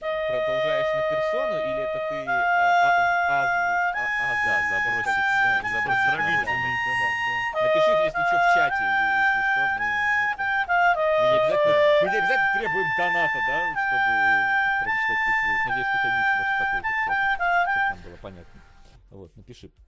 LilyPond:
\new Staff \with { instrumentName = "clarinet" } { \time 4/4 \tempo 4 = 107 dis''1 | f''2. gis''4~ | gis''4 g''4 gis''8 g''8 gis''8 ais''8~ | ais''4. dis''4 f''4 g''8~ |
g''4. gis''4 g''8 f''8 dis''8~ | dis''8 d''4 g''4 a''4.~ | a''8 g''2 a''4. | g''2 a''8 g''8 f''8 g''8 | }